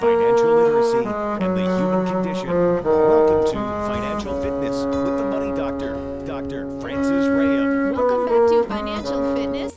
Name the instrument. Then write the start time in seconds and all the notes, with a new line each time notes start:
bassoon
0.01 A#3
1.04 G#3
1.38 F#3
2.46 F3
2.83 D#3
3.53 G#3
4.24 C#3
6.89 C#4
7.94 B3
8.28 A#3
8.68 G#3
9.01 C#3